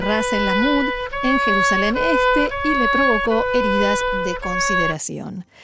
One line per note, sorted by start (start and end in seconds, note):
0.00 1.09 B4
1.11 1.94 C#5
1.94 2.49 B4
2.49 3.29 C#5
3.29 4.39 B4
4.41 4.94 C#5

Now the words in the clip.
Ras el Lamud, en Jerusalén Este, y le provocó heridas de consideración.